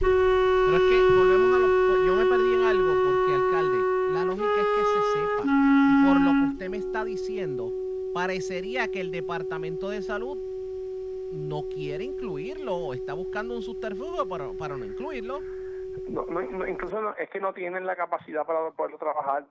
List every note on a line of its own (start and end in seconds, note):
0.01 4.36 F#4
4.36 5.43 G#4
5.43 6.52 C#4
6.52 16.88 F#4